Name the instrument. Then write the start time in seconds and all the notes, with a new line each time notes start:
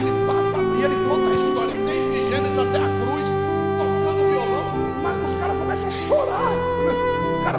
violin
0.00 G4
0.56 F#4
1.75 G4
6.37 B4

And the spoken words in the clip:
ele, pá, pá, e ele conta a história desde Gênesis até a cruz, tocando violão. Mas os caras começam a chorar. O cara